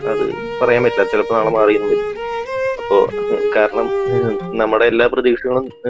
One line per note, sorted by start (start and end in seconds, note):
0.00 0.30 G#4
0.30 1.54 A#4
1.55 2.15 G#4
2.15 2.46 A#4
2.46 2.77 C5
2.77 3.08 A#4
3.10 3.71 G#4
3.71 4.64 G4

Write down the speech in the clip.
അത് പറയാൻ പറ്റില്ല. ചിലപ്പോൾ നാളെ മാറിയെന്നും വരും. അപ്പോ കാരണം നമ്മുടെ എല്ലാ പ്രതീക്ഷകളും